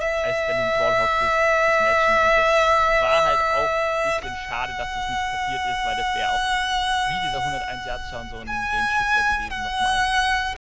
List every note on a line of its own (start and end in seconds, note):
0.00 4.21 E5
4.22 8.43 F#5
8.47 9.50 G#5
9.50 10.55 F#5